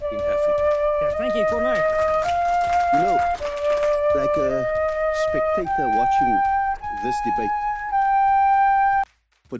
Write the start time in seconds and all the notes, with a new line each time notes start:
0.00 D5
1.12 D#5
2.23 F5
3.39 D5
4.48 D#5
5.64 G5
6.80 G#5
7.91 G5